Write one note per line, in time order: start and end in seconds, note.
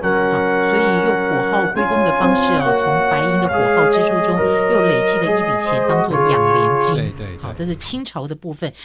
0.00 1.74 F#3
0.00 1.74 C#4
0.00 1.76 A#4
0.00 1.75 F#5
1.74 2.18 C#4
1.74 2.61 F4
1.74 5.64 C#5
1.74 2.60 G#5
2.20 2.63 C4
2.60 3.50 A#3
2.60 3.51 F#4
2.60 3.47 F#5
3.48 4.37 G#3
3.48 4.37 G#4
3.48 3.91 F5
3.92 6.10 D#5
4.37 5.24 F#3
4.37 5.24 A#4
5.24 6.09 G#3
5.24 5.88 G#4
5.64 6.07 C5
5.88 6.10 F#4
6.09 6.96 C#3
6.09 6.98 F4
6.09 7.00 G#4
6.09 6.97 C#5